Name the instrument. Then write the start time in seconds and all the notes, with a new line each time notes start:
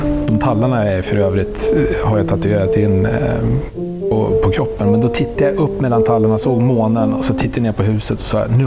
tuba
0.00 D4
0.52 C#4
1.04 G#3
1.59 A3
2.11 E3
2.62 A3
3.75 F3
4.00 G3
4.26 A3
4.82 A#3
5.34 G3
5.91 A3
6.42 B3
6.96 C4